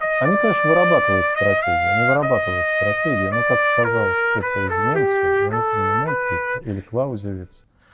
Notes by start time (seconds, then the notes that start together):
0.00 D#5
0.24 D5
1.35 D#5
1.62 F5
2.21 D#5
3.31 D5
3.84 A#4
4.41 B4
4.69 A4
4.95 G4
5.51 A4
6.06 B4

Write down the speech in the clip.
они, конечно, вырабатывают стратегии. Они вырабатывают стратегии, но, как сказал кто-то из немцев, я не помню, Мольтке или Клаузевиц,